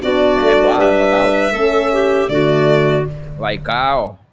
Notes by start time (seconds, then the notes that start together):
0.00 B3 D4 F#4 D5
0.41 A3
0.77 G3 B4 E5
1.52 A3 C#4 A4
1.92 G4
2.28 D3 A3 F#4 D5